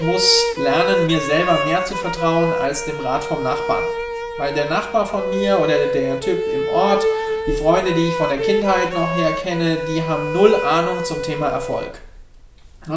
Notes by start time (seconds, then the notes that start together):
0.00 A#4
0.55 B4
1.09 C#5
1.91 B4
2.03 A#4
2.15 B4
2.72 A#4
5.15 B4
6.21 A4
7.82 B4
8.37 A4
8.64 B4
8.90 C#5
9.49 B4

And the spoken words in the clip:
muss lernen, mir selber mehr zu vertrauen als dem Rat vom Nachbarn. Weil der Nachbar von mir oder der Typ im Ort, die Freunde, die ich von der Kindheit noch her kenne, die haben null Ahnung zum Thema Erfolg. Noch